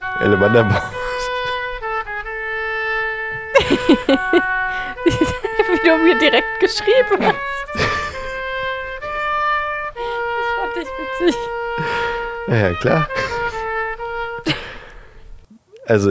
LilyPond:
\new Staff \with { instrumentName = "oboe" } { \time 4/4 \tempo 4 = 133 fis'2 b'2 | a'8 gis'8 a'2. | b'4 fis'2 b'4 | a'2. gis'4 |
cis''4 d''4 c''2 | d''2 ais'2 | c''4 ais'2. | dis''8 d''8 c''8 ais'8 a'4 ais'4 | }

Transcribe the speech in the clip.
Elemanderbaus. Wie du mir direkt geschrieben hast. Fand ich witzig. Naja, klar. Also